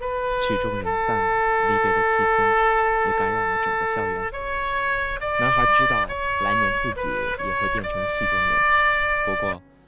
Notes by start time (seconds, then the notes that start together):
0.00 B4
0.84 A4
4.32 C#5
5.20 D5
6.08 C#5
6.96 B4
7.37 C#5
7.83 D5